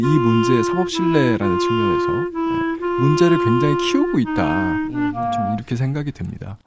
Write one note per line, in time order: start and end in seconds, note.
0.00 0.91 F4
0.91 1.37 E4
1.38 2.31 F4
2.31 2.78 E4
2.78 4.19 F4
4.22 4.90 D#4
4.90 5.11 D4
5.11 5.58 A#3